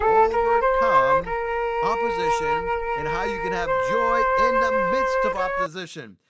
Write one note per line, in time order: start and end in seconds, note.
0.00 0.28 A4
0.32 0.61 A#4
0.61 1.22 C5
1.25 3.66 A#4
3.66 5.34 C5
5.36 5.66 C#5